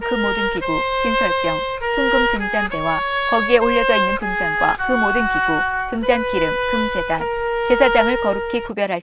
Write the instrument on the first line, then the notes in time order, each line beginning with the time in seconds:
oboe
0.01 A#4
0.61 C5
1.80 A#4
2.39 G#4
2.70 C#5
3.59 C5
4.20 G#4
4.78 F#4
6.02 B4
7.19 A#4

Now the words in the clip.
그 모든 기구, 진설병, 순금 등잔대와 거기에 올려져 있는 등잔과 그 모든 기구, 등잔 기름, 금재단, 제사장을 거룩히 구별할